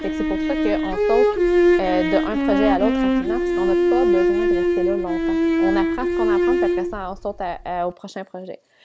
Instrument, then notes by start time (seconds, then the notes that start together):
viola
0.00 D#4
0.92 G#4
1.36 F4
1.82 D#4
2.32 C#4
2.79 C4
3.23 F4
5.06 E4
6.00 F4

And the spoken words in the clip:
Fait que c'est pour ça qu'on saute euh, d'un projet à l'autre rapidement parce qu'on n'a pas besoin de rester là longtemps. On apprend ce qu'on apprend, puis après ça, on saute au prochain projet.